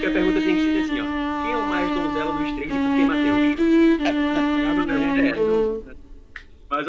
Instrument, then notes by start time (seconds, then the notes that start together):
viola
0.00 D#4
0.88 D4
2.69 C#4
3.11 D4
3.58 E4
3.98 D4
4.87 C#4
5.35 A3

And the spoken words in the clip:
que a pergunta tem que ser assim, ó. Quem é o mais donzelo dos três e por que Matheus? Gabriel. É. Mas